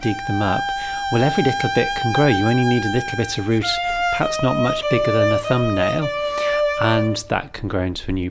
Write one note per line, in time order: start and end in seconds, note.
0.00 3.60 G5
3.62 4.21 F5
4.21 4.81 D#5
4.82 5.42 D5
5.44 6.01 D#5
6.01 7.21 D5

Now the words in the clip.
dig them up, well, every little bit can grow. You only need a little bit of root, perhaps not much bigger than a thumbnail and that can grow into a new